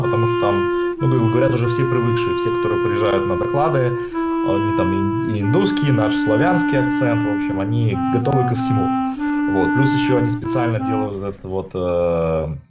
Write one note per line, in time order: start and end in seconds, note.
0.00 0.95 F4
0.96 1.59 E4
1.60 4.11 F4
4.11 5.37 E4
5.38 7.89 D4
7.89 8.21 C4
8.21 8.52 B3
8.52 9.15 C4
9.16 10.40 D4
10.40 10.72 E4
10.76 11.08 C4